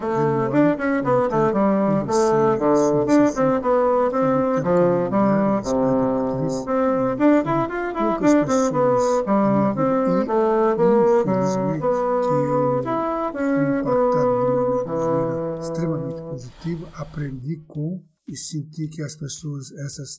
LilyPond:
\new Staff \with { instrumentName = "bassoon" } { \time 4/4 \tempo 4 = 117 a4 d'8 cis'8 b8 a8 g4 | a4 d4 d'8 c'8 b4 | c'4 f4 g4 c4~ | c4 c'4 d'8 e'8 f'8 e'8 |
d'8 c'8 b4 g4 c'4 | a4 ais4 fis4 b4~ | b4 e'4 cis'4 b4~ | b4 e2. | }